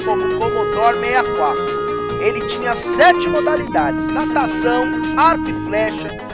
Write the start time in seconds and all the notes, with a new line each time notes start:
0.00 F#4
0.39 G#4
2.83 F4
3.68 D#4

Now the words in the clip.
como Commodore 64. Ele tinha sete modalidades: natação, arco e flecha,